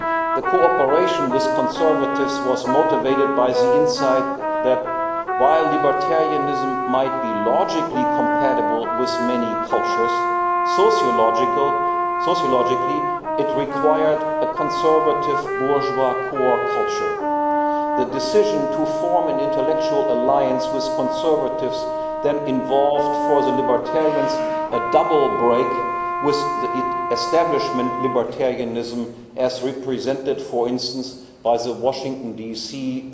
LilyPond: \new Staff \with { instrumentName = "trombone" } { \time 4/4 \tempo 4 = 68 e'8 fis'8 e'8 dis'8 cis'4 dis'8 cis'8 | b8 cis'8 dis'8 e'8 fis'2 | e'4 d'4 e'4 f'4~ | f'2. dis'8 cis'8 |
dis'8 f'4 g'4 gis'4 d'8~ | d'8 dis'2.~ dis'8~ | dis'2 d'4 dis'4 | f'1 | }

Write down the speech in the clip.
the cooperation with conservatives was motivated by the insight that while libertarianism might be logically compatible with many cultures, sociological, sociologically it required a conservative bourgeois core culture. The decision to form an intellectual alliance with conservatives then involved for the libertarians a double break with the establishment libertarianism as represented, for instance, by the Washington, D.C.